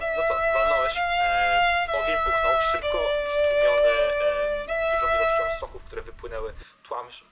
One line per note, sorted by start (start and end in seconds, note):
0.00 0.94 E5
0.94 1.87 F5
1.87 2.81 E5
2.82 4.67 D5
4.67 5.61 E5